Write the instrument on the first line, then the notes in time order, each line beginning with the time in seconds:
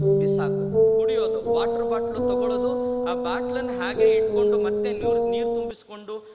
tuba
0.00 G3
0.71 A3
1.44 A#3
2.16 B3
3.96 A3
4.28 G#3
5.02 A#3